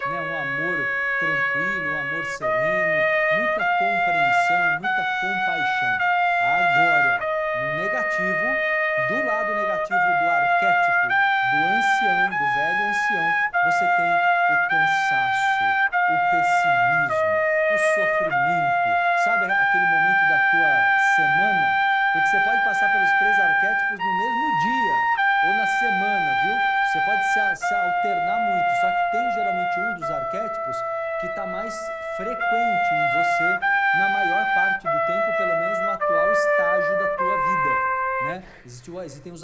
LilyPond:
\new Staff \with { instrumentName = "trumpet" } { \time 4/4 \tempo 4 = 50 cis''2 dis''4 f''4 | fis''4 f''4 dis''2~ | dis''16 f''4 g''4 gis''4 f''8.~ | f''16 g''4 f''4 dis''4 f''8.~ |
f''16 g''2.~ g''8. | ais''4 g''2 f''4~ | f''4 e''2 f''4 | g''4 e''4 d''4 c''4 | }